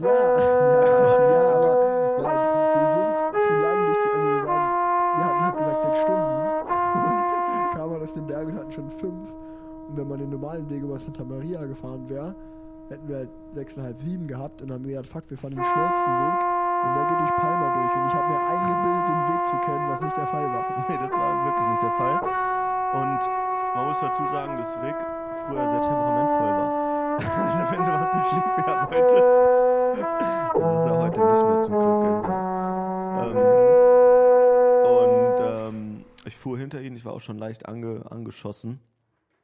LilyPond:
\new Staff \with { instrumentName = "trombone" } { \time 4/4 \tempo 4 = 54 b2 dis'4 gis'4 | f'4 dis'4 f'4 dis'4~ | dis'1~ | dis'2 f'2~ |
f'2 fis'4 f'4 | fis'2 e'4 d'4~ | d'8 e'8 fis'4 b4 e'8 e8 | a8 gis8 fis4 b2 | }